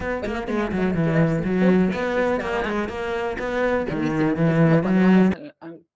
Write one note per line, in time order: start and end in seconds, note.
0.00 0.24 B3
0.25 0.47 A#3
0.47 0.71 G#3
0.71 0.94 F#3
0.94 1.42 E3
1.44 1.92 F#3
1.93 2.40 B3
2.40 2.64 A#3
2.65 2.88 G#3
2.88 3.37 A#3
3.38 3.87 B3
3.90 4.35 D#3
4.35 4.83 E3
4.83 5.31 F#3